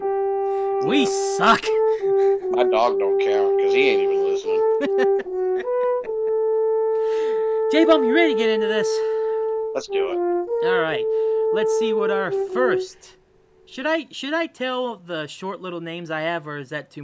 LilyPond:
\new Staff \with { instrumentName = "horn" } { \time 4/4 \tempo 4 = 149 g'1 | a'4 g'4 fis'4 g'4~ | g'2. a'4 | g'4 fis'4 b'4 a'4~ |
a'1~ | a'1~ | a'8 g'8 f'4 ais'4 a'4~ | a'2~ a'8 g'8 fis'4 | }